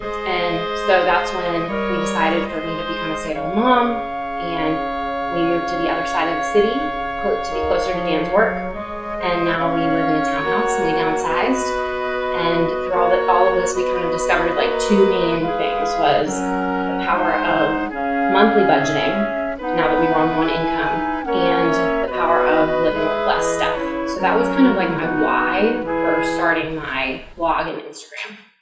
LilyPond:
<<
  \new Staff \with { instrumentName = "flute" } { \time 4/4 \tempo 4 = 72 dis''1 | f''1~ | f''2~ f''8 dis''4 f''8~ | f''8 fis''4 dis''2 cis''8~ |
cis''8 dis''2 f''4 fis''8~ | fis''4. f''4 e''4 fis''8~ | fis''8 gis''4 fis''8 e''8 dis''4 e''8 | dis''8 cis''4. b'2 | }
  \new Staff \with { instrumentName = "oboe" } { \time 4/4 c''2 cis''4 c''4 | cis''1~ | cis''2. c''8 cis''8~ | cis''4. b'2 cis''8~ |
cis''8 b'2. ais'8~ | ais'8 c''4 gis'2 b'8~ | b'4. cis''4 b'4.~ | b'4 ais'4 fis'4 gis'4 | }
  \new Staff \with { instrumentName = "clarinet" } { \time 4/4 gis'2 ais'4 gis'4~ | gis'1~ | gis'1~ | gis'8 fis'2.~ fis'8~ |
fis'2~ fis'8 gis'4 cis'8~ | cis'8 dis'4 cis'2 dis'8~ | dis'8 e'8 dis'8 cis'4 fis'4 gis'8~ | gis'8 e'8 cis'8 fis'16 e'16 dis'4 e'4 | }
  \new Staff \with { instrumentName = "bassoon" } { \time 4/4 gis2 g4 gis4 | cis1~ | cis4 dis8 f8 fis8 gis4 cis'8~ | cis'8 ais4 b2 ais8~ |
ais8 b4 ais4 gis4 fis8~ | fis8 gis4 cis4 cis'4 b8~ | b8 e'4 ais4 b4 gis8 | e8 cis8 fis4 b,4 e4 | }
>>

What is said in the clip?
And so that's when we decided for me to become a stay-at-home mom and we moved to the other side of the city to be closer to Dan's work. And now we live in a townhouse and we downsized. And through all, the, all of this, we kind of discovered like two main things was the power of monthly budgeting now that we were on one income and the power of living with less stuff. So that was kind of like my why for starting my blog and Instagram.